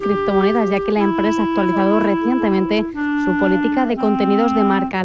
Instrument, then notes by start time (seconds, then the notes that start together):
clarinet
0.00 G4
0.96 E4
2.93 D4
3.95 C4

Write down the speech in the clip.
criptomonedas, ya que la empresa ha actualizado recientemente su política de contenidos de marca.